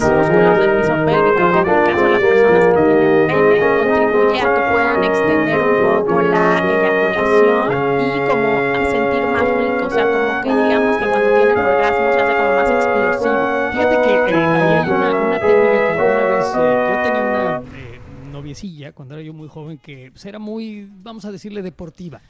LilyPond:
<<
  \new Staff \with { instrumentName = "trumpet" } { \time 4/4 \tempo 4 = 109 ais'2 c''4 d''4~ | d''4 dis''2. | f''4 dis''2 cis''8 dis''8~ | dis''2 f''2~ |
f''2 fis''4 gis''4~ | gis''4 f''2. | fis''2 gis''4 fis''8 e''8~ | e''2 dis''2 | }
  \new Staff \with { instrumentName = "horn" } { \time 4/4 g'8 gis'8 ais'4. gis'16 g'16 f'4 | ais'8 gis'8 g'4 gis'2~ | gis'8 ais'4. gis'2 | ais'4 gis'2.~ |
gis'2 ais'4 gis'4 | c''4 cis''2.~ | cis''4 b'2 ais'4 | b'4 cis''4 b'2 | }
  \new Staff \with { instrumentName = "trombone" } { \time 4/4 dis'2~ dis'8 f'16 dis'16 d'8 c'8 | ais2 c'8 cis'8 dis'8 c'8 | cis'2 c'4 cis'4~ | cis'4 c'4 cis'2~ |
cis'2. dis'4 | gis'1 | cis'4 dis'4 e'8 dis'8 cis'4 | gis'4 fis'2. | }
  \new Staff \with { instrumentName = "tuba" } { \time 4/4 dis8 f8 g8 dis8 gis8 f8 ais8 gis8 | g8 f8 dis4 gis8 ais8 c'8 gis8 | cis'8 ais8 fis8 dis8 gis8 fis8 f4 | fis4 gis4 cis2 |
cis'4 b4 ais4 c'4 | gis4 cis'2 b4 | ais4 b4 e4 fis4 | gis4 ais4 b2 | }
>>